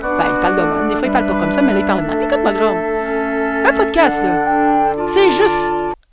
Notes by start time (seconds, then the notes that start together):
0.00 B3 D4 F#4 D5
0.55 A3
1.01 G3 B4 E5
2.01 A3 A4
3.00 C#4
3.95 D3 D4 F#5
4.44 G5
4.96 F4 D5 A5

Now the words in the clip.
Ben, il parle de même. Des fois, il parle pas comme ça, mais là, il parle de même. Écoute, ma grande. Un podcast, là, c'est juste